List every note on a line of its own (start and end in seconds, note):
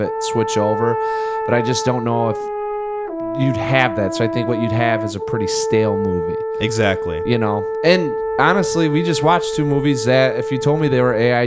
0.03 2.09 A4
2.09 3.08 G#4
3.08 5.15 E4
5.17 11.38 A4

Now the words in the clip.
it switch over. But I just don't know if you'd have that. So I think what you'd have is a pretty stale movie. Exactly. you know? And honestly we just watched two movies that if you told me they were ai